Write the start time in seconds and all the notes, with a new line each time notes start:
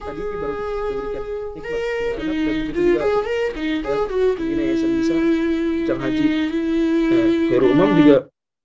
0.00 G#4
1.63 A#4
2.17 D#4
2.74 F4
2.99 G#4
3.25 A#4
3.55 D#4
3.83 G#4
4.09 F#4
4.37 E4
5.99 D#4
6.51 E4
7.62 D4